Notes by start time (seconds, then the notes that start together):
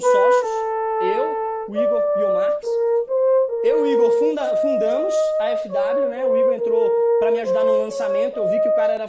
0.01 B4
0.42 A4
1.74 D5
2.63 A#4
3.07 C5
3.48 A#4
4.38 D#5
5.69 C#5
6.14 C5
6.57 A#4
7.43 C5
7.88 C#5
8.33 D#5